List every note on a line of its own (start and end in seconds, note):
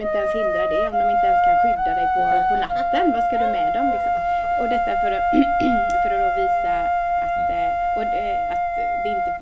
0.00 0.90 D#5
0.91 1.76 F5
1.76 2.65 F#5
2.68 9.39 F5